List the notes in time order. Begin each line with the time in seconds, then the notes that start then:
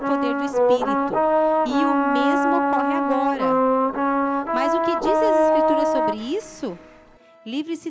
0.00 C#4
0.51 B3
0.84 C#4
1.14 D#4
1.69 C#4
3.37 C4
3.94 C#4
4.45 E4
5.05 D#4